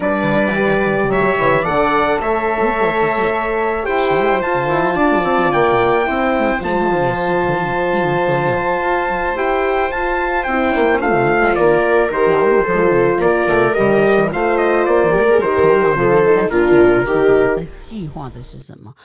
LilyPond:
<<
  \new Staff \with { instrumentName = "trumpet" } { \time 4/4 \tempo 4 = 109 d''2 e''4 fis''4 | e''2. g''4 | a''2 g''2 | a''1~ |
a''4 g''4 a''4 g''4 | f''4 d''4 c''2 | d''4 dis''4 f''8 dis''8 d''4 | c''2 ais'2 | }
  \new Staff \with { instrumentName = "viola" } { \time 4/4 b'2 cis''4 d''4 | cis''2. c''4~ | c''4 d''2 c''4~ | c''1~ |
c''1~ | c''4 ais'2 a'4 | ais'2 c''4. ais'8~ | ais'4 a'4 f'4 g'4 | }
  \new Staff \with { instrumentName = "horn" } { \time 4/4 d'4 g'2 a'4~ | a'2. g'4 | f'2. e'4 | f'1~ |
f'4 g'4 f'4 e'4 | f'2 g'4 f'4~ | f'4 g'4 f'4. g'16 gis'16 | g'4 f'8 dis'8 d'4 dis'4 | }
  \new Staff \with { instrumentName = "bassoon" } { \time 4/4 g2 fis8 e8 d4 | a2. e'4 | f'8 e'8 d'8 c'8 ais4 c'4 | f1 |
f'4 e'4 f'4 c'8 ais8 | a4 ais4 dis4 f4 | ais8 a8 g4 a4 ais4 | dis4 f4 ais,4 dis4 | }
>>